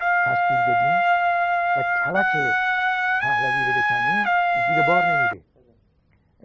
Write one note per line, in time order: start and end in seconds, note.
0.00 2.14 F5
2.14 3.20 F#5
3.20 4.25 G#5
4.25 5.32 F5